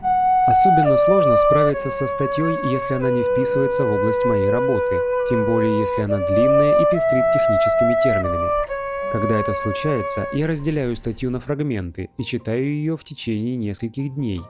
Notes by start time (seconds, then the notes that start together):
0.00 F#5
0.84 D5
1.72 C#5
3.00 B4
6.08 D5
6.93 E5
8.23 D5
8.68 C#5